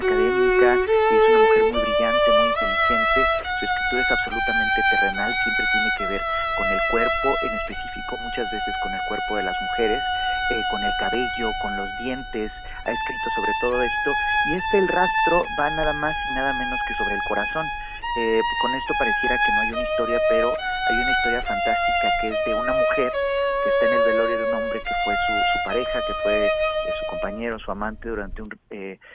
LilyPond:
\new Staff \with { instrumentName = "violin" } { \time 4/4 \tempo 4 = 70 fis'4 a'4 d''4 e''4 | fis''4 g''4 fis''4 e''4~ | e''4 fis''2.~ | fis''2. a''4 |
gis''4 a''4 gis''2~ | gis''4 ais''4 gis''4 dis''4 | fis''4 f''4 dis''4 cis''4~ | cis''4 f''4 dis''2 | }